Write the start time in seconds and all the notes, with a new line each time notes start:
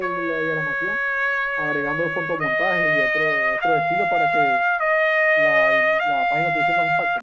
0.01 C#5
2.39 D#5
3.61 F5
4.79 D#5
5.99 F5